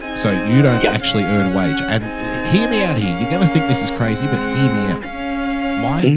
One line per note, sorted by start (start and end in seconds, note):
0.00 1.00 C4
0.00 0.99 D#4
0.00 6.00 G#4
0.00 0.50 G#5
0.50 1.00 F#5
0.99 1.99 C#4
0.99 2.00 C#4
0.99 1.50 F5
1.50 2.00 F#5
2.01 3.01 C4
2.01 3.01 D#4
2.01 3.00 G#5
3.00 4.01 A#3
3.00 4.00 C#4
3.00 3.98 F5
3.98 5.02 G#3
3.98 5.00 C4
3.98 4.98 F#5
5.01 6.00 C#4
5.01 6.00 F5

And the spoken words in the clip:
So you don't Yep. actually earn a wage. And hear me out here. You're going to think this is crazy, but hear me out. My Mhm.